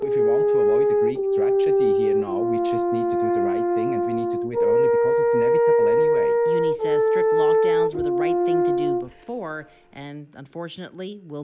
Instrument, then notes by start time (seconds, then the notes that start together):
horn
0.00 G#4
1.14 G4
2.27 F4
4.53 A#4
6.79 A4
7.93 F4